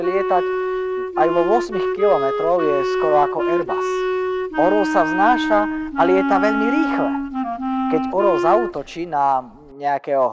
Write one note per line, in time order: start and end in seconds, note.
0.00 1.12 F#4
1.12 1.68 F4
1.68 1.95 F#4
1.95 2.52 G#4
2.55 3.35 F#4
3.35 3.63 F4
3.66 4.50 F#4
4.50 5.90 D#4
5.91 7.31 C#4
7.31 7.43 C4
7.43 7.57 A#3
7.58 8.14 C4
8.16 8.72 F4